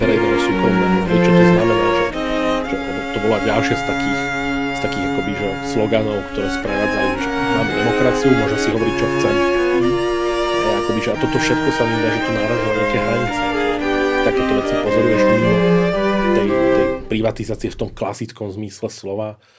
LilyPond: <<
  \new Staff \with { instrumentName = "violin" } { \time 4/4 \tempo 4 = 113 ais'2 c''4 cis''4 | dis''4 f''2.~ | f''1 | fis''8 gis''4 fis''2 f''8 |
fis''8 gis''2 ais''4.~ | ais''4 g''2. | f''2 g''4 dis''4 | c''4 d''2 c''4 | }
  \new Staff \with { instrumentName = "violin" } { \time 4/4 f'4 ais'4 a'4 ais'4 | gis'1~ | gis'1~ | gis'4. ais'4 gis'4.~ |
gis'8 cis''2 d''4.~ | d''4 ais'2 c''4~ | c''4 ais'8 gis'8 g'2 | c''2 b'4 g'4 | }
  \new Staff \with { instrumentName = "viola" } { \time 4/4 cis'2 f'2 | dis'4 cis'2.~ | cis'1~ | cis'8 dis'4 cis'4 dis'4 cis'8 |
dis'8 f'2.~ f'8~ | f'4 dis'2.~ | dis'4 d'2 c'8 d'8 | dis'4 gis'4 g'8 f'8 e'4 | }
  \new Staff \with { instrumentName = "cello" } { \time 4/4 ais4 fis4 f4 ais4 | c'4 cis'2 cis4~ | cis2.~ cis8 cis'8~ | cis'8 c'4 ais4 c'4 cis'8~ |
cis'8 cis4 cis'8 b8 ais4.~ | ais4 dis4 dis'8 d'8 c'8 ais8 | gis4 ais4 b4 c'8 ais8 | gis8 g8 f4 g4 c4 | }
>>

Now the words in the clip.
verejného, súkromného, hej, čo to znamená, že že, lebo to bola ďalšia z takých, z takých akoby, že sloganov, ktoré sprevádzali, že mm-hmm. máme demokraciu, môžem si hovoriť, čo chcem. Mm-hmm. Hej, akoby, že, a toto všetko sa mi zdá, že tu náraža na nejaké hranice, že, že ty takéto veci pozoruješ mimo tej, tej privatizácie v tom klasickom zmysle slova,